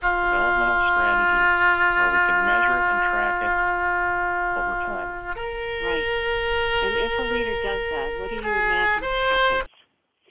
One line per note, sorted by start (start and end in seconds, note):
0.02 5.35 F4
5.35 8.41 A#4
8.43 9.01 G#4
9.01 9.62 C5